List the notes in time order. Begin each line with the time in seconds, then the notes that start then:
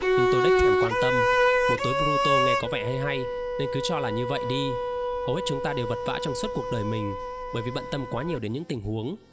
0.01 F#4
0.89 B4
1.78 C#5
2.64 B4